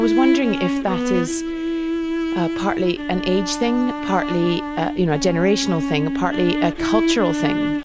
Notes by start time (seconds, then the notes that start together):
0.00 E4
0.40 C#4
0.86 B3
1.26 E4
2.96 D4
5.10 C#4
6.31 D4
6.78 E4
7.18 D4